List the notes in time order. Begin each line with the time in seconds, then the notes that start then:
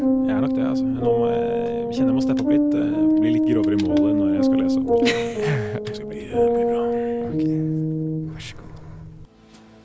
0.00 C4
1.00 A#3
1.96 C4
2.44 D4
2.91 D#4
3.88 D4
4.36 C4
4.87 A#3
5.34 G#3
6.33 A#3
7.28 D#3